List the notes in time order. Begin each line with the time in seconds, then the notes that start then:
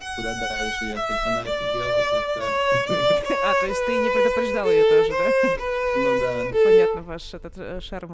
0.00 F#5
0.96 E5
1.46 D5
2.40 C#5
2.86 D5
3.24 C#5
3.68 B4
4.63 A4
5.10 C5
5.58 B4
6.52 A4